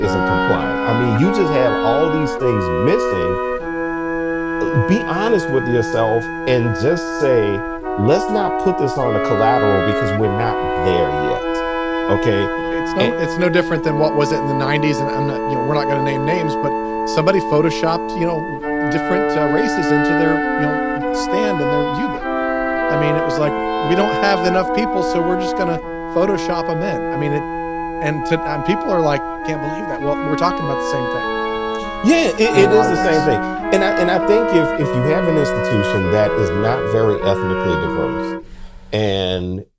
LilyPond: <<
  \new Staff \with { instrumentName = "flute" } { \time 4/4 \tempo 4 = 50 fis''2 dis''4 gis''4~ | gis''2~ gis''8 fis''4 e''8~ | e''8 fis''4 gis''2 a''8~ | a''2.~ a''8 fis''8~ |
fis''2~ fis''8 e''4 fis''8~ | fis''4. gis''2~ gis''8~ | gis''2. fis''4 | e''4 dis''4 cis''2 | }
  \new Staff \with { instrumentName = "oboe" } { \time 4/4 ais'8 b'8 cis''4 b'2~ | b'2.~ b'8 cis''8~ | cis''8 b'2. cis''8~ | cis''2.~ cis''8 a'8~ |
a'4. b'4 g'4 c''8~ | c''8 b'2.~ b'8~ | b'4 cis''2 fis'4 | gis'8 ais'8 b'2 ais'4 | }
  \new Staff \with { instrumentName = "clarinet" } { \time 4/4 cis'2 fis'4 e'4~ | e'2~ e'8 fis'4 gis'8~ | gis'8 fis'4 e'2~ e'8~ | e'2.~ e'8 d'8~ |
d'2~ d'8 e'4.~ | e'8 dis'4 e'2~ e'8~ | e'2. dis'4 | e'4 fis'4 gis'4 fis'8 e'8 | }
  \new Staff \with { instrumentName = "bassoon" } { \time 4/4 fis8 gis8 ais4 b4 e4~ | e4. e'4 dis'4 cis'8~ | cis'8 dis'4 e'4 e4 a8~ | a2.~ a8 d8~ |
d8 d'8 c'8 b4 c'8 b8 a8~ | a8 b4 e2 e'8~ | e'8 dis'8 cis'8 b8 a8 gis8 a8 fis8 | gis4 fis4 e4 fis4 | }
>>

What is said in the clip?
isn't compliant. I mean, you just have all these things missing. Be honest with yourself and just say, let's not put this on a collateral because we're not there yet. Okay. It's no and, it's no different than what was it in the 90s and I'm not, you know, we're not going to name names, but somebody photoshopped, you know, different uh, races into their, you know, stand in their view book. I mean, it was like we don't have enough people so we're just going to photoshop them in. I mean, it and to and people are like can't believe that. Well, we're talking about the same thing. Yeah, it, it is the ways. same thing. And I and I think if if you have an institution that is not very ethnically diverse and